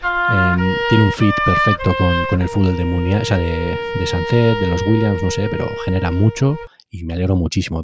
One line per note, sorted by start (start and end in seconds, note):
0.02 0.57 F4
0.57 1.16 A#4
1.19 1.78 D5
1.78 2.37 C5
2.40 6.67 A#4